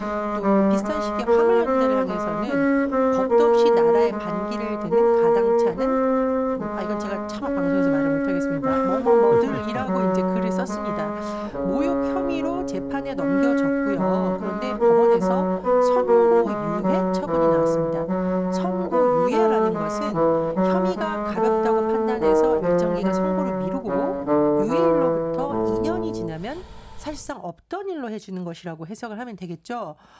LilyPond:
\new Staff \with { instrumentName = "bassoon" } { \time 4/4 \tempo 4 = 73 gis8 g8 gis8 ais8 c'8 gis8 cis'8 c'8 | ais4 gis4 ais4 c'4 | gis4 cis'4. c'8 ais8 gis8 | fis4 gis4 cis2 |
cis'4 fis8 gis8 ais8 fis8 b8 ais8 | gis8 fis8 e4 fis4 b8 a8 | gis8 e8 fis8 gis8 a4 dis8 f8 | fis4 cis8 d8 e4 a,4 | }